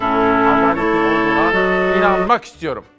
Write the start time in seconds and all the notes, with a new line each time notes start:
0.00 A2 C#4 E4 A4
0.74 A3 E4 A4 C#5
1.51 F#3 F#4 D#5